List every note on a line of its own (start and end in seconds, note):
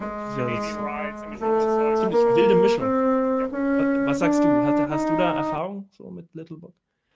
0.00 1.38 G#3
1.40 2.10 A3
2.11 2.78 A#3
2.78 3.48 C4
3.51 4.20 C#4
4.20 4.88 D4
4.88 5.58 D#4